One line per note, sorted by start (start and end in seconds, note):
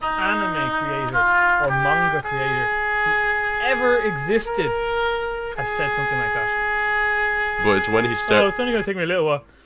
0.01 1.12 D#4
1.12 1.67 F4
1.68 2.23 G4
2.23 4.44 G#4
4.44 5.56 A#4
5.56 8.88 G#4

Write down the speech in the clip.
anime creator or manga creator who ever existed has said something like that. but it's when he started. Oh, it's only gonna take me a little while.